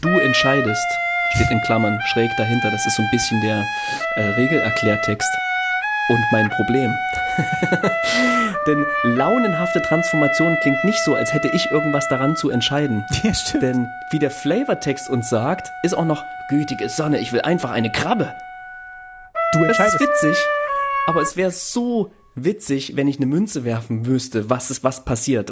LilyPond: \new Staff \with { instrumentName = "trumpet" } { \time 4/4 \tempo 4 = 90 dis''4 f''2 g''4~ | g''4 gis''4 e''4.~ e''16 fis''16~ | fis''8. gis''4 fis''2 e''16~ | e''8. d''4 e''2~ e''16~ |
e''2~ e''8. fis''4~ fis''16~ | fis''1~ | fis''1~ | fis''4 e''4 d''4 cis''4 | }